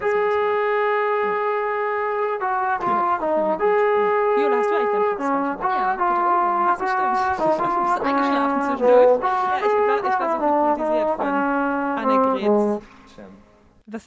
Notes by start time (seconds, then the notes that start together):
0.01 G#4
2.40 F#4
2.81 F4
3.19 D#4
3.59 G#4
5.18 C#4
5.61 F#4
5.98 F4
6.79 F#4
7.38 D#4
7.58 F4
8.02 C#4
8.79 B3
9.22 F#4
9.61 G#4
10.02 F#4
10.21 E4
10.39 D4
10.78 D#4
11.22 C#4
12.01 C4
12.40 G#3